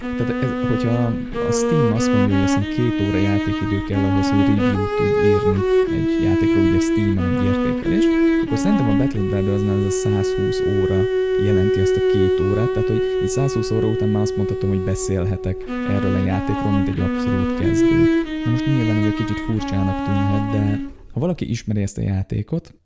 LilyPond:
\new Staff \with { instrumentName = "viola" } { \time 4/4 \tempo 4 = 92 b2 ais4 b8 cis'8 | dis'2 cis'4 b16 gis'8.~ | gis'8 fis'8 e'2 b4 | e'4 cis'4 fis'2~ |
fis'1~ | fis'1 | b4 cis'4 b4 e'4 | dis'2 cis'2 | }